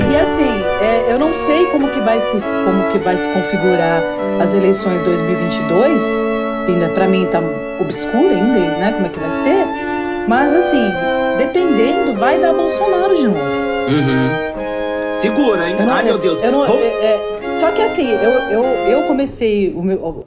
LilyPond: <<
  \new Staff \with { instrumentName = "violin" } { \time 4/4 \tempo 4 = 100 d''2 cis''4 d''4 | e''4 fis''2 e''4~ | e''1~ | e''4~ e''16 fis''2 a''8.~ |
a''4~ a''16 g''2 f''8.~ | f''16 dis''2 f''4 g''8.~ | g''16 gis''2~ gis''8. dis''4~ | dis''4 f''4 g''4 f''4 | }
  \new Staff \with { instrumentName = "horn" } { \time 4/4 a'4 b'4 cis''4 b'4 | a'2 b'2 | a'1~ | a'1~ |
a'4~ a'16 d''4 c''4 gis'8 ais'16~ | ais'16 c''2 cis''8 c''8 ais'8.~ | ais'16 c''2.~ c''8.~ | c''4 gis'4 cis''4 c''4 | }
  \new Staff \with { instrumentName = "horn" } { \time 4/4 fis'1 | e'4 d'2. | cis'1~ | cis'4~ cis'16 d'2 e'8.~ |
e'16 f'2 e'4 f'8.~ | f'16 g'4 gis'2 dis'8.~ | dis'2. gis'4~ | gis'4 f'8 dis'8 cis'4 f'4 | }
  \new Staff \with { instrumentName = "double bass" } { \time 4/4 d'4 b4 ais4 b4 | cis'4 d'4 b4 g4 | a1~ | a4~ a16 d'2 cis'8.~ |
cis'16 d'4 b4 c'4 cis'8.~ | cis'16 c'4 gis4 cis'4 dis'8.~ | dis'16 gis2.~ gis8.~ | gis4 cis'8 c'8 ais4 gis4 | }
>>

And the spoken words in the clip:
É, e assim, é, eu não sei como que vai se como que vai se configurar as eleições 2022, que ainda para mim tá obscura ainda, né? Como é que vai ser? Mas assim, dependendo, vai dar Bolsonaro de novo. Uhum. Segura, hein? Não- Ai, meu eu- Deus. eu não- Vamos- é- é- só que assim, eu, eu, eu comecei o meu,